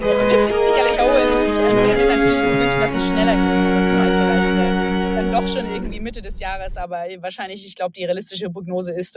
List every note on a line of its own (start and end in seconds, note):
0.00 0.50 G#3
0.00 0.97 G#4
0.00 0.48 B4
0.00 1.94 D#5
0.49 0.97 A#3
0.49 0.97 A#4
0.97 1.45 B3
0.97 1.94 D#4
0.97 2.91 G#4
1.45 1.93 G#3
1.94 5.81 C#4
1.94 2.43 C#4
1.94 2.91 F5
2.45 2.93 C#3
2.92 5.84 F#3
2.92 5.82 A#4
2.92 5.82 F#5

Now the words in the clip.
Das wird, also, sich sicherlich erholen. Ich, ich äh, würde mir natürlich nur wünschen, dass es schneller geht, ne? dass es ja. halt vielleicht äh, dann doch schon irgendwie Mitte des Jahres, aber wahrscheinlich, ich glaube, die realistische Prognose ist,